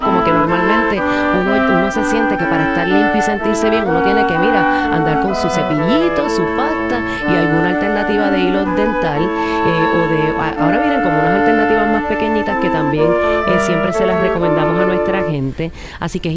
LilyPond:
<<
  \new Staff \with { instrumentName = "flute" } { \time 4/4 \tempo 4 = 125 a'8 b'8 c''4 d''4 e''4 | g''2 fis''4 e''4 | fis''4 g''4 fis''4 e''4~ | e''8 d''8 cis''2 fis''4~ |
fis''2 gis''4 a''4~ | a''2 f''2~ | f''4 a''2 d''4 | e''2 d''2 | }
  \new Staff \with { instrumentName = "oboe" } { \time 4/4 e'4 a'4 g'2~ | g'4 a'2~ a'8 g'8 | fis'2. b'4 | a'8 gis'8 a'2.~ |
a'2 b'4 cis''4~ | cis''2 a'2~ | a'2. d''4~ | d''4 cis''4 a'2 | }
  \new Staff \with { instrumentName = "clarinet" } { \time 4/4 c'8 d'8 e'4 d'4 c'4 | d'4 e'4 d'4 e'4 | cis'4 d'4. cis'8 b4 | e'2. d'4~ |
d'2. e'4~ | e'2 d'2~ | d'2 e'4 f'4 | ais'4 a'8 g'8 f'2 | }
  \new Staff \with { instrumentName = "bassoon" } { \time 4/4 a,4 a4 b4 c'4 | b4 cis'4 d'4 a4 | ais4 b4 a4 gis8 fis8 | e4 a4 a,4 d4 |
d'4 cis'4 b4 a4~ | a2 d'4 d4~ | d4 d'4 c'4 ais8 a8 | g4 a4 d2 | }
>>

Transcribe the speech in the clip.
como que normalmente uno, uno se siente que para estar limpio y sentirse bien, uno tiene que, mira, andar con su cepillito, su pasta y alguna alternativa de hilo dental eh, o de... Ahora vienen como unas alternativas más pequeñitas que también eh, siempre se las recomendamos a nuestra gente. Así que es